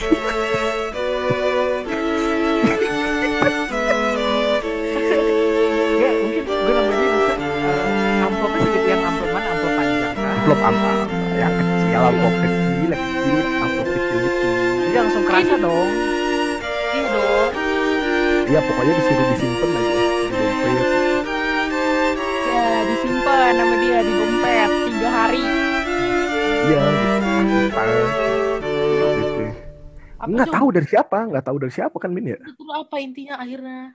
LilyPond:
<<
  \new Staff \with { instrumentName = "violin" } { \time 4/4 \tempo 4 = 65 e''4 d''4 e''4 fis''4 | e''8 d''8 cis''2 d''8 e''8 | f''4 e''4 f''4 e''4 | f''2 g''4 a''4~ |
a''4 ais''4 f''4 g''4 | a''4 ais''4 a''4 g''8 a''8 | ais''4 a''4 ais''4 a''8 g''8 | f''4 e''8 f''16 g''16 e''4 d''4 | }
  \new Staff \with { instrumentName = "violin" } { \time 4/4 cis''4 b'4 a'2 | b'4 a'2 g'4 | a'2. ais'4 | a'2 c''2~ |
c''4 ais'4 d''8 c''8 ais'4 | c''4 d''4 c''4 ais'8 c''8 | cis''8 c''4. d''4 e''4~ | e''8 d''4 cis''16 b'16 cis''4 a'4 | }
  \new Staff \with { instrumentName = "viola" } { \time 4/4 a'4 fis'4 e'4 d'4 | b4 e'2 d'4~ | d'4 cis'4 d'4 ais4 | c'2 e'4 f'4~ |
f'2 ais'8 gis'8 g'8 f'8 | dis'4 f'4 dis'8 f'8 g'4~ | g'4 f'2 e'4 | f'8 a'8 ais'8 e'8 a'8 g'8 fis'4 | }
  \new Staff \with { instrumentName = "cello" } { \time 4/4 a4 b4 cis'4 d'4 | gis4 a2 ais4 | d8 g8 a4 d'4 g4 | f2 c'4 f'4 |
dis'4 d'4 ais4 dis'8 d'8 | c'4 ais4 c'8 d'8 dis'4 | e'4 f'4 d'4 cis'4 | d'4 g4 a4 d4 | }
>>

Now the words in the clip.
Enggak, mungkin gue nambahin ini maksudnya eh, amplopnya segede yang amplop mana? Amplop panjang kah? amplop am, Amplop kecil. yang kecil amplop kecil kecil amplop kecil gitu Jadi langsung kerasa dong. Iya dong. iya pokoknya disuruh disimpan aja di dompet gitu Ya disimpan nama dia di dompet tiga hari. Oh. iya gitu ketakutan Terus gitu nggak tahu dari siapa nggak tahu dari siapa kan Min ya Itu apa intinya akhirnya?